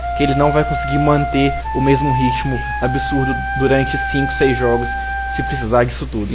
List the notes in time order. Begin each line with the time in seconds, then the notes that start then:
0.00 F5
1.63 A5
2.42 G#5
2.82 G5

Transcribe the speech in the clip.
que ele não vai conseguir manter o mesmo ritmo absurdo durante 5, 6 jogos se precisar disso tudo.